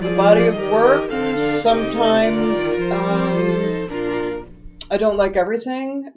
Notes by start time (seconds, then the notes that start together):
0.00 F3 F4 G#4 D5
0.51 D#3 G4 A#4 D#5
1.09 D3 C4 A4 F5
1.36 D4
1.65 C3 D#4 G4 D#5
1.95 A4
2.21 D3 F4 A#4 D5
2.49 D#3
2.77 F3 C5
3.07 C4
3.33 F4 A4
3.58 D#4
3.85 A#2 D4 F4 A#4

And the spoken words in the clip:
the body of work sometimes. Um, I don't like everything,